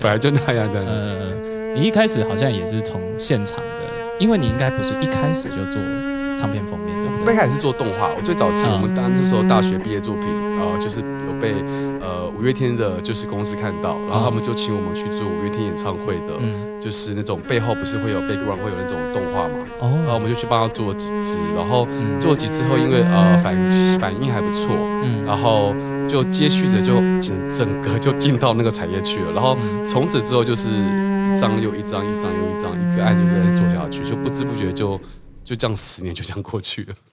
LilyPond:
\new Staff \with { instrumentName = "cello" } { \time 4/4 \tempo 4 = 55 ais4 a2 ais4 | c'4 cis'4 gis4 ais8 gis8 | fis4 gis4 cis4 gis4~ | gis1 |
cis'4 b4 ais4 gis4 | cis8 dis8 f8 fis8 gis4 cis4 | fis4 cis4 gis2 | g4 gis4 f4 cis4 | }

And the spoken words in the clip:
本来就那样的。嗯你一开始好像也是从现场的，因为你应该不是一开始就做。唱片封面对不对？最开始是做动画，我最早期我们当那时候大学毕业作品，呃，就是有被呃五月天的就是公司看到，然后他们就请我们去做五月天演唱会的，就是那种背后不是会有 background 会有那种动画嘛，哦。然后我们就去帮他做了几支，然后做了几次后，因为呃反反应还不错，嗯，然后就接续着就整整个就进到那个产业去了，然后从此之后就是一张又一张，一张又一张，一个案就开始做下去，就不知不觉就。就这样十年就这样过去了。